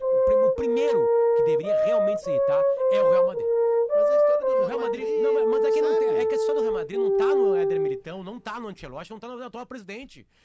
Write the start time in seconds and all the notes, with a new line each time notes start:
0.00 C5
0.56 A#4
1.63 D#5
2.22 C#5
2.76 C5
3.33 A#4
3.89 D5
4.41 C5
4.70 A#4
4.98 A4
6.91 G4